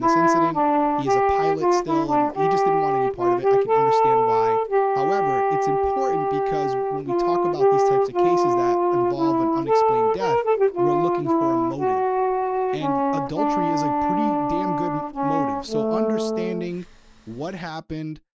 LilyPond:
\new Staff \with { instrumentName = "saxophone" } { \time 4/4 \tempo 4 = 115 e'4 d'4 g'4 f'8 e'8 | d'8 g'4. f'8 g'8 a'4~ | a'4 g'2.~ | g'4. f'4 g'4 f'8~ |
f'4. e'4 a'4 ais'8 | a'16 g'16 f'4 e'4 fis'4.~ | fis'8 cis'4 d'2~ d'8~ | d'4 cis'4 a2 | }